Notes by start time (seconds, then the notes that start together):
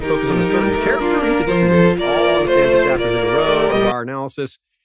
0.00 D#3 D#4 G4 A#4
0.28 F3
0.49 G3
0.75 A3
0.98 A#3 D4 F4
1.20 A#4
1.47 F3 F4 C5
1.71 A4
1.98 A#3 A#4 D5
2.45 A3 C5
2.96 A#3 A#4 D5
3.43 A3 G4
3.70 G3 D#5